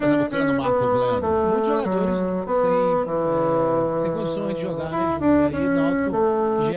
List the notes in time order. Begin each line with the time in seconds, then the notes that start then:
0.00 D4
0.30 C#4
0.62 B3
1.21 A3
1.84 F#3
2.46 B3
3.05 E3
4.90 E4
5.20 D4
5.51 C#4
6.11 A3